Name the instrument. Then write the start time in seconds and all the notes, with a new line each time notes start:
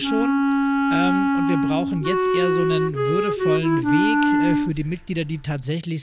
clarinet
0.00 C#4
2.01 F#4
2.92 G#4
3.36 F#4
3.60 E4
3.81 D4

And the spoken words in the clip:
schon. Ähm, und wir brauchen jetzt eher so einen würdevollen Weg äh, für die Mitglieder, die tatsächlich